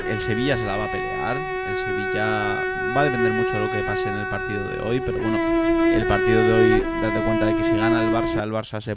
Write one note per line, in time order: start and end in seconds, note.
0.00 5.20 F#4
5.21 6.00 E4
6.00 6.80 F#4
6.81 8.40 E4